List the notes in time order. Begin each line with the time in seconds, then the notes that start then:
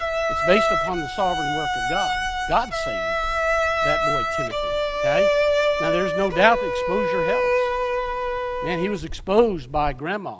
0.00 E5
0.92 F#5
2.70 E5
4.51 D5
6.31 B4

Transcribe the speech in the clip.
it's based upon the sovereign work of God. God saved that boy Timothy, okay? Now, there's no doubt that exposure helps. Man, he was exposed by grandma,